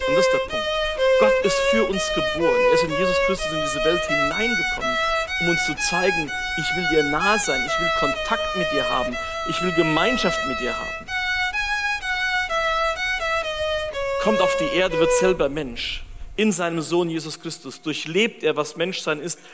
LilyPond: \new Staff \with { instrumentName = "violin" } { \time 4/4 \tempo 4 = 125 c''4 dis''4 c''4 cis''4 | dis''4 b'4 cis''4 dis''4~ | dis''8 e''8 fis''4 e''4 fis''4 | gis''4 fis''2 gis''8 fis''8 |
e''4 dis''2 e''4~ | e''2. fis''4 | gis''4 fis''4 e''4 fis''8 e''8 | dis''4 cis''2 b'4 | }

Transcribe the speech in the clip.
Und das ist der Punkt. Gott ist für uns geboren. Er ist in Jesus Christus in diese Welt hineingekommen, um uns zu zeigen, ich will dir nah sein, ich will Kontakt mit dir haben, ich will Gemeinschaft mit dir haben. Kommt auf die Erde, wird selber Mensch. In seinem Sohn Jesus Christus durchlebt er, was Menschsein ist,